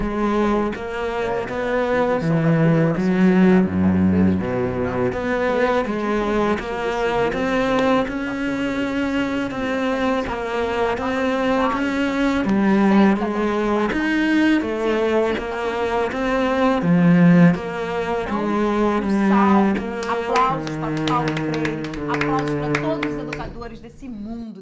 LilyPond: \new Staff \with { instrumentName = "cello" } { \time 4/4 \tempo 4 = 82 gis4 ais4 b4 e4 | fis4 fis,4 b,4 b4 | gis4 ais4 c'4 cis'4~ | cis'4 c'4 ais4 c'4 |
cis'4 g4 gis4 dis'4 | a4 ais4 c'4 f4 | ais4 gis4 g4 ais4 | dis2 d2 | }